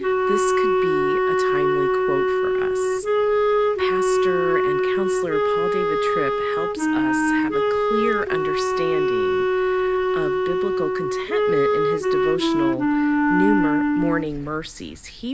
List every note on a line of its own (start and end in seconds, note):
0.00 3.00 F#4
3.02 3.76 G#4
3.76 5.26 F#4
5.27 6.76 G#4
6.76 7.49 D#4
7.49 8.24 G#4
8.26 11.26 F#4
11.28 12.00 G#4
12.00 12.37 F#4
12.37 12.75 E4
12.76 14.26 D4